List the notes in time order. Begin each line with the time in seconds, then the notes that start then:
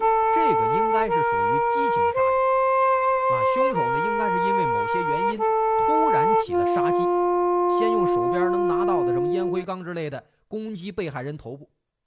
0.00 A4
1.07 A#4
2.13 C5
3.73 A#4
5.37 A4
6.45 F4